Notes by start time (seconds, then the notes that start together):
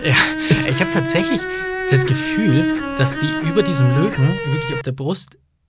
0.00 D#4
0.70 E4
1.38 F#4
2.08 D#4
2.78 C#4
3.13 D#4
3.43 C#4
4.15 A#4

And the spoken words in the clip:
ja, ich habe tatsächlich das Gefühl, dass die über diesem Löwen wirklich auf der Brust